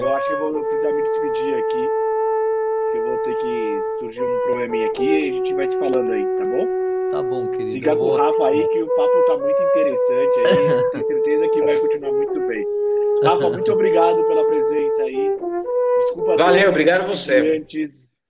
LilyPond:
\new Staff \with { instrumentName = "horn" } { \time 4/4 \tempo 4 = 115 cis''4 a'2.~ | a'1 | b'4 a'8 g'8 fis'2~ | fis'2. a'4~ |
a'4 b'4 cis''4 b'4~ | b'4 a'2 gis'8 fis'8 | gis'2 a'2~ | a'4 g'8 f'8 b'4 a'8 g'8 | }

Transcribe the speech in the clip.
Eu acho que eu vou precisar me despedir aqui que eu vou ter que surgir um probleminha aqui e a gente vai se falando aí, tá bom? Tá bom, querido. Siga com o Rafa aí que o papo tá muito interessante aí, tenho certeza que vai continuar muito bem. Rafa, muito obrigado pela presença aí. Desculpa. Valeu, obrigado a você. Antes,